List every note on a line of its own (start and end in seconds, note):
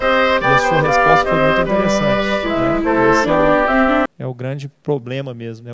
0.00 0.41 C4
0.00 2.43 G4
0.00 0.40 C5
0.00 0.40 D#5
0.40 1.26 B3
0.40 0.61 D5
0.40 0.84 G5
0.63 0.83 C5
0.83 1.25 D5
0.83 1.24 F5
1.24 1.66 C4
1.24 1.65 C5
1.24 1.66 D#5
1.65 2.39 G3
1.65 2.80 B4
1.65 2.48 D5
2.43 2.83 G#3
2.43 3.23 E4
2.43 2.80 E5
2.83 3.25 A3
2.83 3.27 A4
2.83 3.25 C5
3.23 3.67 B3
3.23 3.65 D4
3.23 4.06 G4
3.23 3.67 D5
3.67 4.06 C4
3.67 3.87 C4
3.67 4.06 E5
3.87 4.06 D4